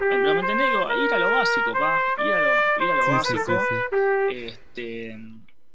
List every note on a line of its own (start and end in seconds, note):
0.00 0.42 G4
0.42 0.85 C5
0.89 1.73 A#4
1.73 2.17 C5
2.17 2.79 D5
2.79 3.23 C5
3.24 3.35 B4
3.35 3.46 A4
3.48 3.91 B4
3.92 4.35 G4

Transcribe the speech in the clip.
Pero me entendés, digo, ir a lo básico, pa, ir a lo, ir a lo básico. este